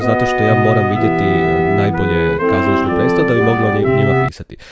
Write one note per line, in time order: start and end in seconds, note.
0.00 0.48 B3
0.00 2.38 B3
0.00 0.95 F#4
0.00 0.94 D#5
0.48 0.96 B2
0.94 2.38 E3
0.94 1.93 G4
0.94 1.90 E5
1.93 2.41 G#4
1.93 2.38 B4
2.38 2.62 A3
2.38 3.34 C4
2.38 2.88 E4
2.38 2.86 C5
2.65 2.86 G3
2.86 3.33 F3
2.86 3.33 A4
2.86 3.83 D5
3.33 3.82 G3
3.33 3.80 B3
3.33 4.28 G4
3.80 4.28 C3
3.80 4.04 C4
3.80 4.28 E5
4.05 4.28 B3